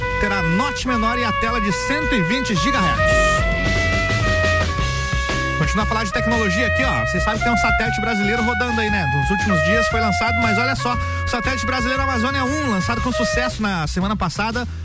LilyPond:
\new Staff \with { instrumentName = "trumpet" } { \time 4/4 \tempo 4 = 142 b'2 cis''2 | b'2 cis''4 dis''4 | e''2 dis''4 cis''4~ | cis''2~ cis''8 dis''4.~ |
dis''4. f''4 fis''4.~ | fis''8 gis''2 dis''4 f''8~ | f''4. cis''2~ cis''8~ | cis''2. dis''4 | }